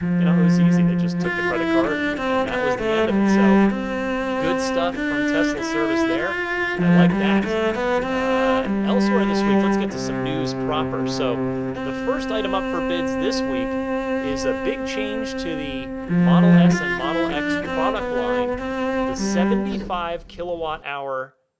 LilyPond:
\new Staff \with { instrumentName = "cello" } { \time 4/4 \tempo 4 = 97 f2 f'8 e'8 d'8 c'8 | b8 a8 g4 c'2 | d'4 e'4 f'4 f8 g8 | a8 b8 c'4 g2 |
c2. c'4~ | c'1~ | c'2 f4 f'8 e'8 | d'8 c'8 b4 c'4 g4 | }